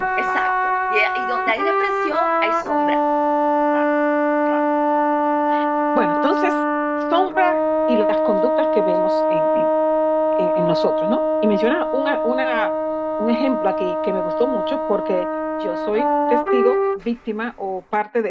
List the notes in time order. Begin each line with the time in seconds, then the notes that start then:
0.00 F#4
1.58 G4
2.11 E4
2.65 D4
7.30 D#4
15.93 D4
16.46 G4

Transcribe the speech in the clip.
Exacto. Y, y donde hay represión, hay sombra. Claro, claro. Bueno, entonces, sombra y las conductas que vemos en, en, en nosotros, ¿no? Y menciona una, una, un ejemplo aquí que me gustó mucho porque yo soy testigo, víctima o parte de